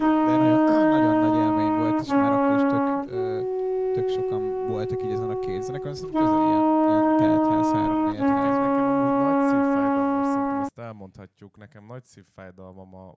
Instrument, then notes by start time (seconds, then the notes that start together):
saxophone
0.00 D#4
2.04 C#4
3.05 F#4
6.10 D#4
8.14 C#4